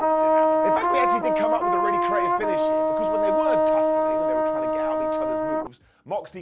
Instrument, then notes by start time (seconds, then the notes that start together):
trombone
0.00 D#4
0.81 F4
1.21 D#4
1.60 F4
2.40 D#4